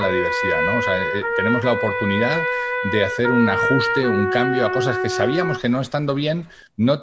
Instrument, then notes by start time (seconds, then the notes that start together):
trumpet
0.00 B4
1.21 A#4
1.63 B4
3.24 A#4
4.02 F#4